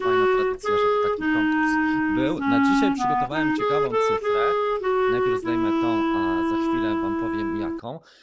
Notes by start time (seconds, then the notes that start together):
0.00 F#4
0.63 G#4
1.18 D#4
2.37 C#4
2.97 B3
3.31 D#4
3.58 G#4
3.90 A4
4.21 G#4
4.80 F#4
5.42 E4